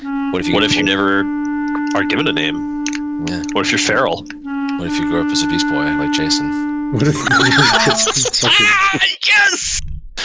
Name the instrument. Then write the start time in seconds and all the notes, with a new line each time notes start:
clarinet
0.00 C#4
0.36 D4
4.42 C#4
4.82 D4
7.25 C#4
7.68 A3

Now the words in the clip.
What if you What if you pulled- never are given a name? Yeah. What if you're feral? What if you grow up as a beast boy like Jason? What if ah, yes.